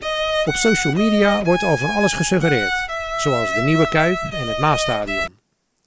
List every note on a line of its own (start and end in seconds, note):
0.01 0.46 D#5
0.46 0.94 F#5
0.96 1.44 D#5
1.45 2.40 G#5
2.40 2.88 F#5
2.88 4.31 E5
4.31 5.03 D#5
5.07 5.28 E5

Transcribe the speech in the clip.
Op social media wordt al van alles gesuggereerd, zoals de Nieuwe Kuip en het Maastadion.